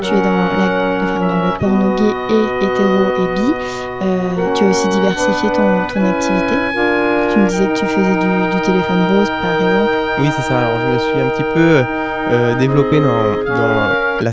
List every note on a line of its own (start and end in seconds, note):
0.00 1.58 F#3
0.00 1.60 C#4
0.00 1.59 A#4
0.00 1.19 F#5
1.21 1.58 E5
1.58 4.35 B2
1.58 4.37 B3
1.58 5.15 F#4
1.58 4.35 D#5
4.35 5.14 A#3
4.35 5.12 C#4
4.35 5.94 F#5
5.12 5.95 B3
5.12 5.91 D4
5.12 6.73 B4
5.94 6.74 C#4
5.94 6.71 E4
5.94 7.51 G#5
6.71 7.53 D4
6.71 7.50 F4
6.71 12.65 A#4
7.51 9.11 D#4
7.51 13.44 D#4
7.51 12.65 G5
9.12 11.87 D#3
11.87 12.66 D#4
12.66 13.45 C4
12.66 13.85 G#4
12.66 13.44 D#5
13.44 14.22 C#4
13.44 14.22 F5
13.85 14.22 A#4